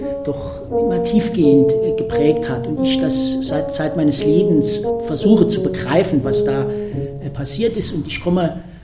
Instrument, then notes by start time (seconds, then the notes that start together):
tuba
0.00 C#4
0.71 A#3
1.41 A3
2.09 A#3
2.76 C4
3.48 C#4
4.18 G#3
4.83 A#3
5.21 G#3
5.54 F#3
6.22 G#3
6.93 C#3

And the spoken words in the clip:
doch immer tiefgehend äh, geprägt hat und ich das seit Zeit meines Lebens versuche zu begreifen, was da äh, passiert ist. Und ich komme